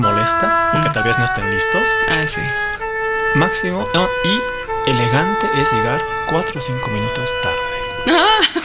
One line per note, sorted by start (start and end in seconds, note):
0.01 0.94 E4
0.94 1.40 F#4
1.40 2.31 A4
2.31 2.78 G#4
2.79 3.73 A4
3.78 4.67 B4
4.67 6.55 A4
6.55 8.42 B4